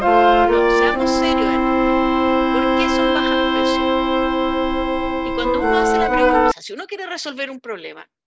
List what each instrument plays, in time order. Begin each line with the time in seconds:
0.00 bassoon A3, clarinet F4, oboe C5, flute F5
0.47 bassoon A#3, oboe D5, flute G5
0.92 bassoon C4, clarinet E4
0.99 oboe C5
5.42 bassoon B3
5.58 bassoon A3, flute F#5
6.07 bassoon B3, clarinet D#4, oboe B4
6.32 oboe A4